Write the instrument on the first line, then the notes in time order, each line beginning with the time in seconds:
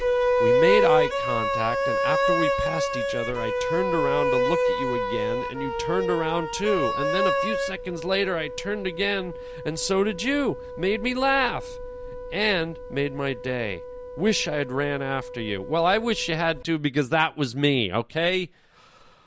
violin
0.00 B4
1.10 C#5
3.34 B4
5.53 A#4
6.64 C#5
7.74 B4